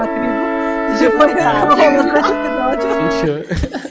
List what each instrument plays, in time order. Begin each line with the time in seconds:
0.00 bassoon C#4, clarinet E4, oboe A4, flute E5
1.11 bassoon D4, clarinet D4, flute F#5
2.17 bassoon G#3, flute E5
2.23 oboe B4
2.75 bassoon A#3, clarinet C#4, oboe C#5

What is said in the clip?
na tribo. Já Justo, foi rolando episódio. Fechou.